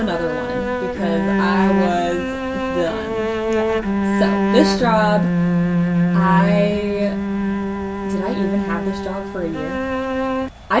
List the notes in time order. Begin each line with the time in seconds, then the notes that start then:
0.00 B3
0.97 G3
1.91 C4
2.88 A3
3.84 G3
4.80 F3
6.71 G3
9.53 C4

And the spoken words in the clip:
another one because I was done. Yeah. So, this job, I. Did I even have this job for a year? I